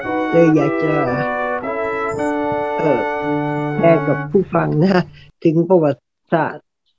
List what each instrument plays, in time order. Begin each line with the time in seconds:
0.00 tuba D#4, trombone F#4, horn B4, trumpet F#5
0.28 horn A4
0.54 tuba E4, trombone G4, horn B4, trumpet E5
1.06 tuba B3, trombone F#4, trumpet D5
1.62 tuba C#4, trombone E4, horn A4, trumpet E5
2.15 trombone D4, tuba D4, trumpet F#5
3.22 tuba D3
3.77 trombone C#4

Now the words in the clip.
เลยอยากจะเออแชร์กับผู้ฟังนะฮะถึงประวัติศาสตร์